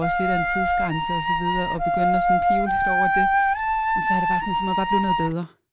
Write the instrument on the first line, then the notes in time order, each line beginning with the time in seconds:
flute
0.00 F5
0.88 A#5
1.78 F5
2.66 G5
3.54 A5
4.40 A#5